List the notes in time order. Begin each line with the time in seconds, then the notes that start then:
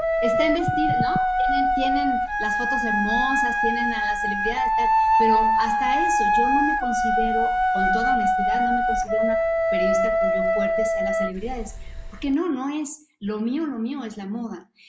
0.00 E5
0.58 F#5
2.27 G#5
4.54 A5
5.66 G#5
6.79 F#5
9.07 E5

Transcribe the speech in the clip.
Está investido, ¿no? Tienen, tienen las fotos hermosas, tienen a las celebridades, tal, pero hasta eso, yo no me considero, con toda honestidad, no me considero una periodista cuyo fuerte sea las celebridades, porque no, no es, lo mío, lo mío es la moda.